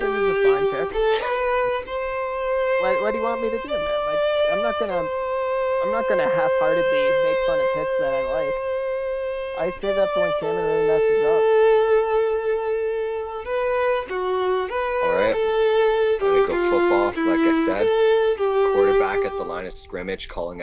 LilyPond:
\new Staff \with { instrumentName = "violin" } { \time 4/4 \tempo 4 = 98 g'4. a'8 b'4 c''4~ | c''2 d''2 | c''1~ | c''1 |
d''4 a'2.~ | a'2 b'4 fis'4 | b'4 a'4. g'8 f'4 | e'4 a'4 g'2 | }